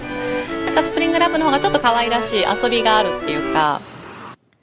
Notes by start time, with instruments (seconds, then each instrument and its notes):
0.00 cello B3, viola D4, violin B4 G5
0.46 cello C#4, viola E4, violin A4 E5
0.91 cello D4, viola D4, violin F#5
1.18 viola E4
1.38 cello D3, viola F#4, violin D5
1.60 viola G4
1.82 cello A3, viola A4, violin C#5 E5
2.29 cello A#3, viola F#4, violin F#5
2.72 cello B3, violin B4 D5
3.20 cello C#4, viola E4, violin A4 E5
3.41 violin G4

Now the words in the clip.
なんかスプリングラブの方がちょっと可愛らしい遊びがあるっていうか